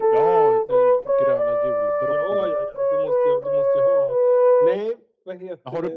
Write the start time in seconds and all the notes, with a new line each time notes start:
0.00 A4
0.69 B4
1.05 C#5
1.37 D5
2.75 C#5
3.07 B4
3.42 C#5
4.08 B4